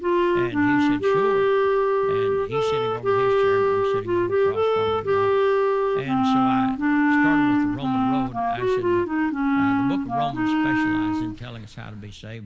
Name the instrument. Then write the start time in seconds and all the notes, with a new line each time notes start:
clarinet
0.00 F4
0.50 D4
0.99 G4
2.49 A4
3.02 G4
4.04 F4
4.28 G4
4.53 A4
5.04 G4
6.04 C4
6.77 D4
7.79 C4
8.32 A#3
8.57 F#4
8.80 F4
9.06 D#4
9.31 C#4
10.07 A#3
10.32 D#4